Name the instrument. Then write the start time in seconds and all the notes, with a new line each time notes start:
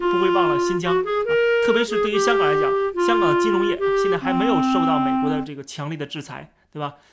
clarinet
0.00 F4
0.82 F#4
1.04 G#4
1.25 A#4
1.88 G#4
2.11 G4
2.93 F4
3.77 G4
4.21 C4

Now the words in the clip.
不会忘了新疆啊，特别是对于香港来讲，香港的金融业现在还没有受到美国的这个强力的制裁，对吧？